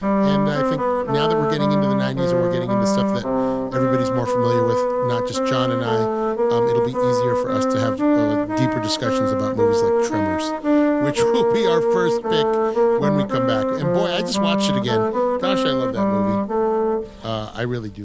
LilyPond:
\new Staff \with { instrumentName = "bassoon" } { \time 4/4 \tempo 4 = 113 g4 c'8 b8 a4 g4 | f4 g4 c4 c'4 | b2 c'4 a4 | ais4 b4 c'4 d'4 |
dis'4 c'4 ais4 dis'4 | d'4 ais2 a4 | ais8 g8 c'4 f4 g4 | a8 b8 c'4 g4 a4 | }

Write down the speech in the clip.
And I think now that we're getting into the 90s and we're getting into stuff that everybody's more familiar with, not just John and I, um, it'll be easier for us to have uh, deeper discussions about movies like Tremors, which will be our first pick when we come back. And boy, I just watched it again. Gosh, I love that movie. Uh, I really do